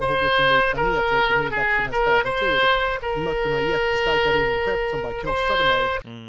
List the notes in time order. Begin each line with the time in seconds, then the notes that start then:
0.00 C5
0.76 A#4
1.50 G#4
1.92 A#4
2.24 C5
3.02 A#4
5.25 C5